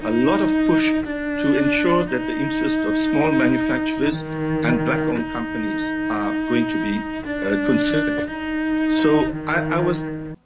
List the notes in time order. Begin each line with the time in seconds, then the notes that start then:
0.00 D#4
1.04 D4
2.07 D#4
4.11 D#3
5.17 D#4
7.24 D4
8.28 D#4
9.32 D#3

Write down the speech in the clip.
a lot of push to ensure that the interests of small manufacturers and black-owned companies are going to be uh, considered. So I, I, was